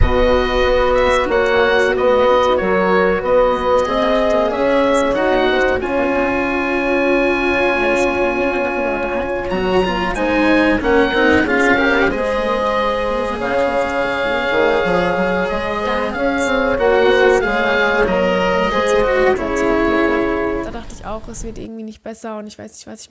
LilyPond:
<<
  \new Staff \with { instrumentName = "oboe" } { \time 4/4 \tempo 4 = 93 dis''4. e''8 fis''4 dis''4 | cis''4 dis''2 e''4 | fis''4 gis''2.~ | gis''2~ gis''8. ais''4 gis''16~ |
gis''8. fis''4 f''4 dis''4~ dis''16~ | dis''8. f''2.~ f''16 | dis''4 f''4 fis''4 f''4 | dis''2 cis''2 | }
  \new Staff \with { instrumentName = "horn" } { \time 4/4 b'2 cis''4 b'4 | ais'4 b'4 dis''4 cis''4~ | cis''8 c''8 cis''2.~ | cis''2.~ cis''8. c''16~ |
c''8. ais'4 gis'8 ais'8 c''4~ c''16~ | c''8. cis''2.~ cis''16~ | cis''8 c''8 cis''4. c''8 cis''4~ | cis''4 c''4 gis'2 | }
  \new Staff \with { instrumentName = "cello" } { \time 4/4 fis'1~ | fis'2 gis'2 | fis'4 f'2.~ | f'2~ f'8. fis'8 f'8 dis'16~ |
dis'8. cis'8 dis'8 f'8 g'8 gis'4~ gis'16~ | gis'1~ | gis'2 fis'4 gis'4 | ais'4 gis'8 fis'8 e'2 | }
  \new Staff \with { instrumentName = "bassoon" } { \time 4/4 b,4 b4 ais4 b4 | fis4 b4 c'4 cis'4 | dis'4 cis'2.~ | cis'2~ cis'8. fis4 gis16~ |
gis8. ais8 c'8 cis'4 gis4~ gis16~ | gis8. cis4.~ cis16 dis8 f8 fis8 | gis4 cis'8 c'8 ais4 gis4 | fis4 gis4 cis2 | }
>>